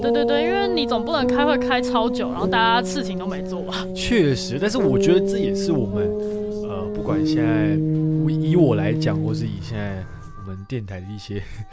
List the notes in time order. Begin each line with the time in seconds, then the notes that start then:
0.00 A#3
1.19 B3
2.41 F#3
4.76 G3
5.91 G#3
7.06 D#3